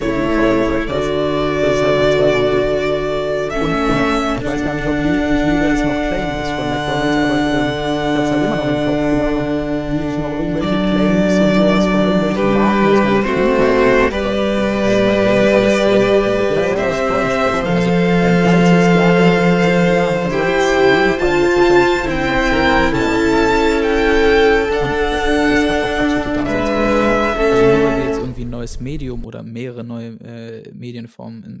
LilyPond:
<<
  \new Staff \with { instrumentName = "violin" } { \time 4/4 \tempo 4 = 68 cis''4 d''2. | e''4 fis''2.~ | fis''1 | d''2 b'4 c''4 |
d''2. e''4 | f''2. g''4 | a''4 g''4 a''4 g''4 | fis''2 e''2 | }
  \new Staff \with { instrumentName = "violin" } { \time 4/4 a'1~ | a'1~ | a'1~ | a'2 g'4 fis'4 |
b'2. c''4~ | c''1~ | c''4. ais'8 a'2~ | a'2 b'4 a'4 | }
  \new Staff \with { instrumentName = "viola" } { \time 4/4 e'4 fis'2. | cis'4 d'2.~ | d'1~ | d'2. c'4 |
g'1 | a'2. g'4 | f'4 e'2. | d'2. cis'4 | }
  \new Staff \with { instrumentName = "cello" } { \time 4/4 a4 d2. | a4 d'2 d4~ | d1 | fis2 g4 a4 |
g2. c'4 | f2. e'4 | f'4 c'4 cis'2 | d'2 gis4 a4 | }
>>